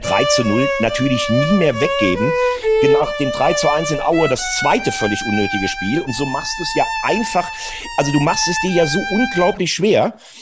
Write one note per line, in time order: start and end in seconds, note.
0.03 0.42 D5
0.42 0.86 C#5
0.88 1.73 D5
1.73 2.15 C#5
2.15 2.58 B4
2.62 3.03 A4
3.03 4.12 D5
4.12 4.34 E5
4.37 4.78 F#5
4.78 6.07 G5
6.07 7.80 A5
7.83 8.26 A#5
8.26 8.67 A5
8.67 9.54 G5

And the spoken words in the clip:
3 zu 0 natürlich nie mehr weggeben. Nach dem 3 zu 1 in Aue das zweite völlig unnötige Spiel. Und so machst du es ja einfach, also du machst es dir ja so unglaublich schwer.